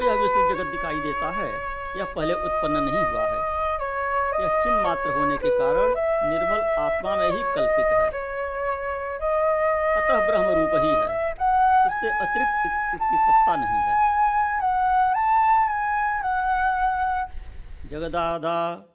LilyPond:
\new Staff \with { instrumentName = "flute" } { \time 4/4 \tempo 4 = 111 b'4 cis''2. | dis''2. cis''4 | dis''4 cis''4 b'4 e''4~ | e''4 dis''8 cis''8 dis''4 cis''4~ |
cis''4 dis''2.~ | dis''8 e''8 fis''4 gis''2 | a''4 gis''2 fis''4 | a''4 gis''4 fis''2 | }